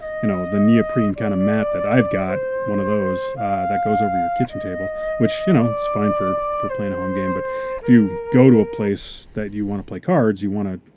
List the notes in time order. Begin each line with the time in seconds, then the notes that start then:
0.00 D#5
1.15 D5
2.27 C5
3.36 F5
4.48 D#5
5.59 D5
6.69 C5
7.81 A#4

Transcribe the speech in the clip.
you know, the neoprene kind of mat that I've got, one of those uh, that goes over your kitchen table, which you know, it's fine for for playing a home game. But if you go to a place that you want to play cards, you want to